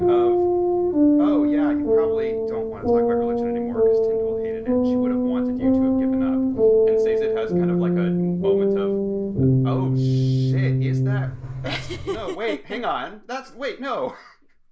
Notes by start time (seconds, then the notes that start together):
0.00 F4
0.92 D4
1.85 A3
2.84 A#3
3.74 A3
4.65 B3
5.61 C4
6.56 A3
7.49 F3
8.41 G3
9.37 C3